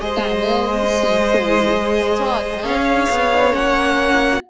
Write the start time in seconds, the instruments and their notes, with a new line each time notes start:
0.00 cello G#3, viola G#4, violin C5 D#5
2.63 cello C#4, violin C#5 F5
3.10 cello B3
3.51 cello A#3, viola C#4, violin F#5